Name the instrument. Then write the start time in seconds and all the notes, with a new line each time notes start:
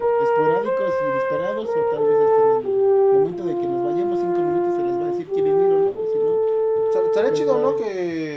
horn
0.00 A#4
0.64 C5
1.65 A#4
1.96 A4
2.63 G4
3.30 F4
5.27 G4
5.95 A4